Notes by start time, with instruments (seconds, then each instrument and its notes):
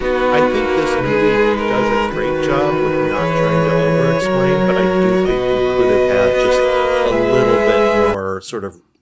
0.00 cello B3, viola D#4, violin F#4 B4
0.50 cello A#3
1.04 cello G#3, violin G#4
1.58 violin A#4
2.11 cello D#3, viola F#4, violin B4
3.14 cello E3, viola G#4, violin C#5
4.21 cello F#3, viola F#4, violin A#4
5.24 cello B2, violin B4 D#5
6.32 cello B3
6.58 cello A#3
7.09 cello G#3, viola G#4, violin E5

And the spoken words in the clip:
I think this movie does a great job with not trying to over explain, but I do think you could have had just a little bit more sort of